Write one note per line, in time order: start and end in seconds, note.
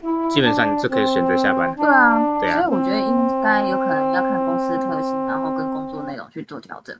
0.00 0.41 E4
0.41 0.85 D4
0.86 1.74 C4
1.74 2.63 D4
2.63 6.14 C4